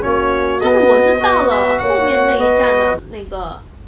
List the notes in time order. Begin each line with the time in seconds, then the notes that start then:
0.00 A#3 C#4 F#4 C#5
0.60 B3 D#5
1.20 F#4 B4
1.50 E5
1.78 A#3 C#5 F#5
2.37 B3 B4 D#5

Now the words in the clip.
就是我是到了后面那一站的那个，